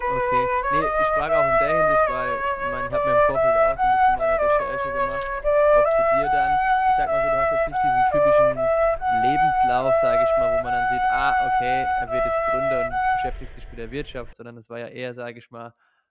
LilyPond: \new Staff \with { instrumentName = "flute" } { \time 4/4 \tempo 4 = 144 b'4. cis''8 dis''4 e''4 | dis''4 cis''2 d''4 | e''4 fis''4 e''8 d''8 cis''4~ | cis''4 d''4 e''4 fis''4~ |
fis''4 e''4. fis''4 d''8~ | d''8 e''4 fis''2 e''8~ | e''4. fis''2~ fis''8~ | fis''4 e''2 fis''4 | }